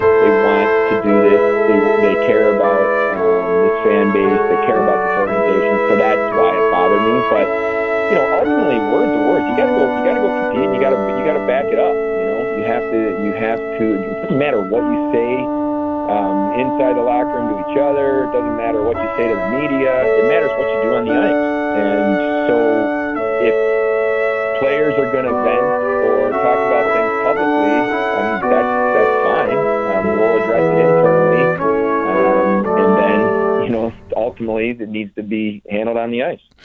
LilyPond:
<<
  \new Staff \with { instrumentName = "trumpet" } { \time 4/4 \tempo 4 = 57 c''4 e''4. d''8 cis''4~ | cis''8 d''8 e''4 cis''4 e''4 | fis''2 e''2~ | e''2 fis''2~ |
fis''2 e''2 | fis''2 e''2 | d''4 e''4 fis''4 d''4 | e''4. d''8 cis''4 d''4 | }
  \new Staff \with { instrumentName = "horn" } { \time 4/4 a'4 b'8 a'8 b'4 a'4~ | a'4 b'4 a'2~ | a'4 b'2 a'4~ | a'1~ |
a'2. cis''4 | d''2 cis''2 | b'4 a'2 b'4~ | b'8 a'8 gis'8 fis'8 e'4 a'8 g'8 | }
  \new Staff \with { instrumentName = "trombone" } { \time 4/4 e'1 | fis'4 e'2. | d'2. cis'4~ | cis'2 d'2~ |
d'2 e'4 a'4~ | a'1 | fis'8 g'8 fis'8 e'8 d'8 e'8 fis'4 | e'4 b4 cis'8 b8 a4 | }
  \new Staff \with { instrumentName = "tuba" } { \time 4/4 a4 gis2 a4 | gis8 fis8 gis4 a4 cis'4 | d'4 b4 g4 a4~ | a2 d'2~ |
d'2 cis'4 a4 | d'2 a2 | b4 cis'4 d'8 cis'8 b8 a8 | gis8 fis8 e4 a8 g8 fis4 | }
>>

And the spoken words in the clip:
They want to do this. They they care about um, this fan base. They care about this organization. So that's why it bothered me. But you know, ultimately, words are words. You got to go. You got to go compete, and you got to you got to back it up. You know, you have to. You have to. It doesn't matter what you say um, inside the locker room to each other. It doesn't matter what you say to the media. It matters what you do on the ice. And so, if players are going to vent or talk about things publicly, um, that's that's fine. Um, we'll address it internally, um, and then you know, ultimately it needs to be handled on the ice.